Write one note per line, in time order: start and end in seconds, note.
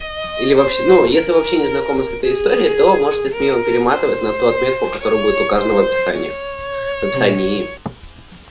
0.00 0.55 D#5
0.55 1.10 C5
1.12 2.22 A#4
2.22 3.31 G#4
3.31 3.87 A#4
3.90 4.99 C5
4.99 5.55 C#5
5.56 6.12 C5
6.13 7.78 C#5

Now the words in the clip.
или вообще, ну, если вообще не знакомы с этой историей, то можете смело перематывать на ту отметку, которая будет указана в описании. В описании. Mm.